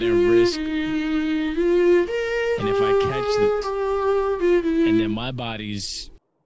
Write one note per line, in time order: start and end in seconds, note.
0.00 0.51 F4
0.51 1.55 D#4
1.55 2.07 F4
2.07 2.59 A#4
2.59 3.10 G4
3.10 3.62 G#4
3.62 4.40 G4
4.40 4.62 F4
4.62 5.14 E4